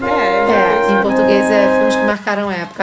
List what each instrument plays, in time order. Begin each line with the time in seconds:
0.00 tuba C#4, trombone F4, horn A#4, trumpet F5
0.52 trumpet G5
1.04 tuba C4, trombone D#4, horn C5, trumpet G#5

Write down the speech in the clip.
É, eu já vi É, em português é filmes que marcaram a época.